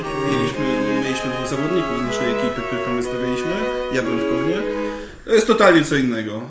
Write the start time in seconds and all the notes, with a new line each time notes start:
0.00 D#3 G4 C#5 A#5
0.53 G#3 D#4 C5 G#5
1.02 C4 G#4 D#5
1.52 C#4 C#5 E5
2.02 G#3 B4
2.53 A#3 F#4 C#5
3.02 B3 B4 D#5
4.01 C#4 E4 G#4 C#5
4.55 G#3 D#4 B4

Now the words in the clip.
mieliśmy, mieliśmy dwóch zawodników z naszej ekipy, których tam wystawialiśmy. Ja byłem w Kownie. To jest totalnie co innego.